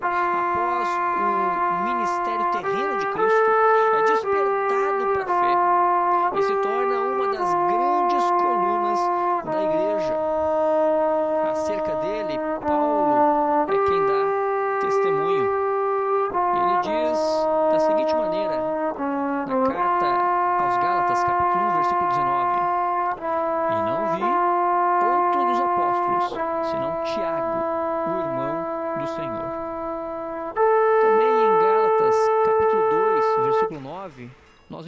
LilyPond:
\new Staff \with { instrumentName = "trombone" } { \time 4/4 \tempo 4 = 57 f'2~ f'8 g'8 a'4 | g'4 f'4 g'4 f'4~ | f'4 dis'2. | d'4 g'2~ g'8 f'8 |
dis'2 cis'8 c'16 f'4~ f'16~ | f'2 e'4 f'4~ | f'4 e'2.~ | e'4 a'2. | }